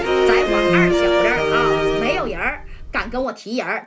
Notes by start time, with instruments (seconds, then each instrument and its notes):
0.00 cello C4, viola F#4, violin A#4 D#5
0.26 cello A#3
0.45 cello G#3, viola F4, violin C5
0.68 cello F3
0.89 cello A#3, violin A#4 D5
1.34 cello D#3, viola G4, violin D#5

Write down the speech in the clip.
在我二小这啊，没有人敢跟我提人。